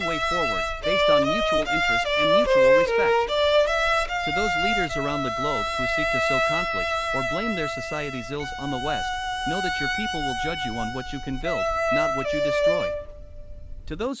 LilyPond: \new Staff \with { instrumentName = "violin" } { \time 4/4 \tempo 4 = 147 e''2 d''4 dis''4 | f''4 d''4 c''4 ais'4 | d''4 e''4 f''2 | e''1~ |
e''1~ | e''8 fis''2.~ fis''8~ | fis''1 | e''2 d''2 | }